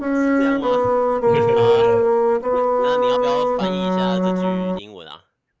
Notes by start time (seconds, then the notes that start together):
0.00 C#4
0.61 B3
1.21 A#3
2.41 B3
3.59 F#3